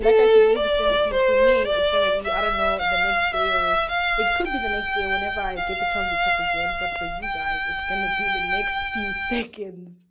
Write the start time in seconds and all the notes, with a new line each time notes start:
0.02 A4
0.55 D5
1.11 C5
1.65 D5
2.24 E5
2.78 F5
3.32 E5
3.88 F5
4.44 G5
5.56 F5
7.21 G5